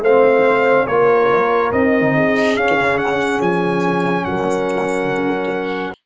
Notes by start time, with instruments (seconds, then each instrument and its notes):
0.00 tuba A3, trombone C4, horn C5, trumpet F5
0.86 tuba A#3, trombone F4, horn A#4, trumpet C#5
1.71 tuba C4, trombone D#4, trumpet D#5
2.15 horn G#4
2.56 tuba C#4, trombone C#4, trumpet F5
2.98 trumpet F#5
3.40 tuba F3, trumpet G#5
4.24 tuba F#3, horn A#4, trumpet F#5